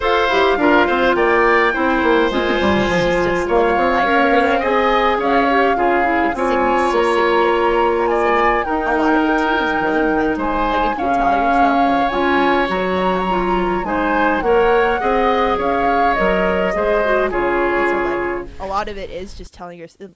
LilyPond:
<<
  \new Staff \with { instrumentName = "flute" } { \time 4/4 \tempo 4 = 104 f''2 g''2 | gis''2 f''2 | gis''4 f''2 gis''4 | ais''2 gis''4 g''4~ |
g''2 gis''4 f''4~ | f''4 gis''4 ais''2 | gis''4 fis''2 f''4 | dis''2 cis''2 | }
  \new Staff \with { instrumentName = "oboe" } { \time 4/4 c''4 ais'8 c''8 d''4 c''4~ | c''2 cis''2 | dis''4 cis''4 gis'4 cis''4~ | cis''2 d''4 ais'4~ |
ais'2 c''4 cis''4~ | cis''1 | c''4 cis''4 dis''4 cis''4~ | cis''4 c''4 gis'2 | }
  \new Staff \with { instrumentName = "clarinet" } { \time 4/4 a'8 g'8 f'2 e'4 | f'2. ais'4 | gis'4. g'8 f'8 e'8 f'4~ | f'2. dis'4~ |
dis'2. cis'4~ | cis'4 f'4 fis'4 f'4 | dis'4 ais'4 gis'2 | ais'4 gis'8 fis'8 f'2 | }
  \new Staff \with { instrumentName = "bassoon" } { \time 4/4 f'8 e'8 d'8 c'8 ais4 c'8 ais8 | gis8 g8 f4 ais8 c'8 cis'4 | c'4 cis'4 cis4 c'4 | ais2. dis'4~ |
dis'4 dis4 gis4 cis4~ | cis4 cis'4 fis2 | gis4 ais4 c'4 cis'4 | fis4 gis4 cis2 | }
>>